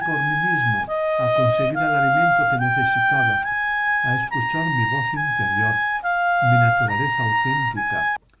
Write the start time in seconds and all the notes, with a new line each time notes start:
0.00 G#5
0.87 D#5
1.74 F5
2.59 G5
3.43 G#5
4.30 A#5
5.15 G#5
6.02 F5
6.88 A#5
7.75 G#5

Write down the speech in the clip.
por mí mismo, a conseguir el alimento que necesitaba, a escuchar mi voz interior, mi naturaleza auténtica,